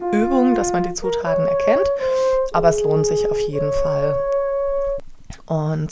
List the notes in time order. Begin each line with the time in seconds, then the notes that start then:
0.00 F4
1.02 A#4
1.24 C#5
1.99 C5
2.52 G#4
3.51 C#5